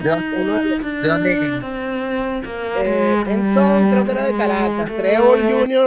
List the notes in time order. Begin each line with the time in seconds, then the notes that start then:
0.00 D#4
0.82 D4
1.61 C4
2.45 A#3
2.85 G#3
3.25 G3
4.05 G#3
4.88 A3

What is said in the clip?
¿De dónde? Uno ¿De dónde? Eh, Enson creo que era de Caracas. Trevor Junior,